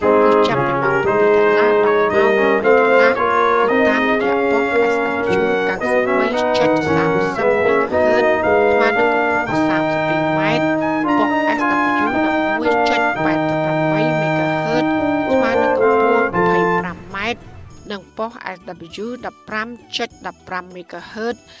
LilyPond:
<<
  \new Staff \with { instrumentName = "trumpet" } { \time 4/4 \tempo 4 = 114 gis'4. ais'8 c''4. cis''8 | dis''4 f''4 cis''4 dis''4 | f''2 fis''4 dis''8 e''8 | fis''2 e''4 dis''4 |
f''2 g''2~ | g''8 gis''8 ais''4 gis''4 g''4 | f''4 g''2.~ | g''2 f''4 a''4 | }
  \new Staff \with { instrumentName = "horn" } { \time 4/4 dis'4 f'8 g'8 gis'2 | ais'4 c''4 ais'4. gis'8~ | gis'4 ais'2 fis'4 | b'4 ais'4 gis'4 fis'4 |
b'4 ais'2.~ | ais'1~ | ais'1~ | ais'4 c''4. ais'8 a'4 | }
  \new Staff \with { instrumentName = "trombone" } { \time 4/4 c'4 cis'4 dis'2~ | dis'8 cis'8 c'4 f'4 dis'4 | cis'2. b8 cis'8 | dis'4 cis'4 b8 cis'8 dis'4~ |
dis'4 d'4 dis'2~ | dis'4 f'8 dis'8 f'4 dis'4 | d'4 dis'2.~ | dis'4. d'8 c'4 f'4 | }
  \new Staff \with { instrumentName = "tuba" } { \time 4/4 gis4 cis4 gis2 | g4 a4 ais4 c'4 | cis'4 ais4 fis4 b4~ | b8 dis8 e8 fis8 gis8 ais8 b8 ais8 |
gis4 ais4 dis2 | dis'4 d'2 dis'4 | ais4 dis2. | dis'8 d'8 c'8 ais8 a4 f4 | }
>>